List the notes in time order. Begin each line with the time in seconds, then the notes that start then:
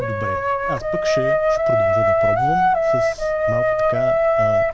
0.00 C#5
0.80 D#5
1.56 E5
2.35 F#5
2.74 E5
3.17 D#5
3.93 E5